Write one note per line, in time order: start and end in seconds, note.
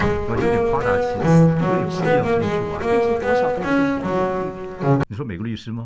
0.00 0.36 G#3
0.40 0.80 A#3
0.81 1.21 B3
1.23 1.60 E3
1.60 2.00 F#3
2.04 2.23 B3
2.23 2.40 A#3
2.40 2.81 G#3
2.81 3.21 A#3
3.21 3.62 B3
3.64 4.02 C#4
4.02 4.82 F#3
4.82 5.02 C#3